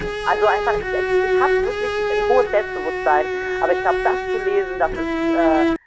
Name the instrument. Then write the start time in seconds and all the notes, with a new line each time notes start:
cello
0.00 G#4
0.81 F#4
1.64 G#4
2.46 F#4
4.95 E4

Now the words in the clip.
Also einfach, ich, ich, ich habe wirklich ein hohes Selbstbewusstsein, aber ich glaube, das zu lesen, das ist, äh,